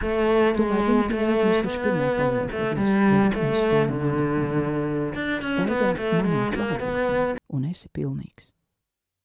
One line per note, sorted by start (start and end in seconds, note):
0.01 0.55 A3
0.55 1.10 G#3
1.11 1.64 A3
1.64 2.47 B3
2.52 2.76 A3
2.76 3.31 G3
3.34 3.89 A3
3.89 5.14 D3
5.14 5.41 D4
5.41 5.67 C#4
5.67 5.95 B3
5.97 6.24 A3
6.24 6.52 G#3
6.55 6.79 A#3
6.79 7.35 B3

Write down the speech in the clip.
Tomēr viņi bija aizmirsuši pirmo pavēlu, ko Dievs deva mūsu tēvam Abrahamam staigā manā klātbūtnē, un esi pilnīgs.